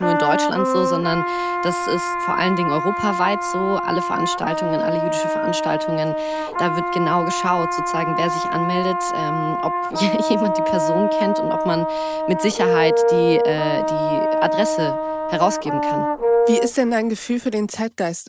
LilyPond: \new Staff \with { instrumentName = "trombone" } { \time 4/4 \tempo 4 = 115 d'4 c'4 f'2~ | f'1~ | f'8 dis'2.~ dis'8~ | dis'8 f'2.~ f'8~ |
f'2. dis'4~ | dis'1 | ais2 dis'2~ | dis'2 d'4 ais4 | }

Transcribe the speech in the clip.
nur in Deutschland so, sondern das ist vor allen Dingen europaweit so. Alle Veranstaltungen, alle jüdische Veranstaltungen, da wird genau geschaut, sozusagen, wer sich anmeldet, ähm, ob jemand die Person kennt und ob man mit Sicherheit die, äh, die Adresse herausgeben kann. Wie ist denn dein Gefühl für den Zeitgeist